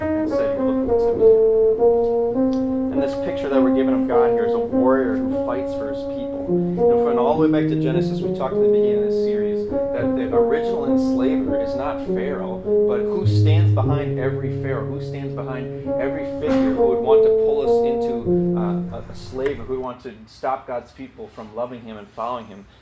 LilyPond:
\new Staff \with { instrumentName = "tuba" } { \time 4/4 \tempo 4 = 102 dis'8 cis'8 c'8 ais8 a4 ais4 | c'4 cis'4 c'4 ais4 | c'4 cis'2 f8 ais8~ | ais8 dis4 f8 fis8 gis4.~ |
gis8 cis'8 c'8 ais4 c'4 cis'8~ | cis'8 fis4 gis4 gis,4 cis8~ | cis2. cis'4 | c'8 ais8 a4 ais4 f4 | }